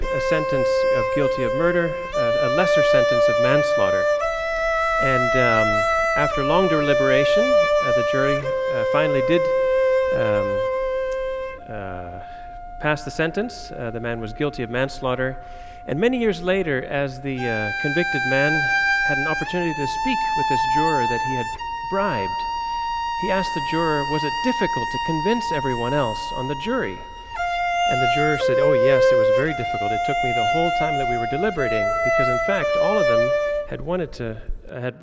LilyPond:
\new Staff \with { instrumentName = "violin" } { \time 4/4 \tempo 4 = 57 c''2 d''2 | e''2 d''2 | c''2. f''4~ | f''1~ |
f''8 g''2 a''4.~ | a''8 ais''2.~ ais''8~ | ais''2 f''4 c''4 | f''2 e''4 d''4 | }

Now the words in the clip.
a sentence of guilty of murder, uh, a lesser sentence of manslaughter. And um, after long deliberation, uh, the jury uh, finally did um, uh, pass the sentence. Uh, the man was guilty of manslaughter. And many years later, as the uh, convicted man had an opportunity to speak with this juror that he had bribed, he asked the juror, Was it difficult to convince everyone else on the jury? And the juror said, Oh, yes, it was very difficult. It took me the whole time that we were deliberating, because in fact, all of them had wanted to, had,